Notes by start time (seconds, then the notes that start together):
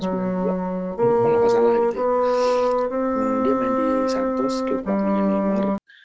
0.00 F#3
0.96 A#3
1.95 B3
2.89 C4
4.85 G3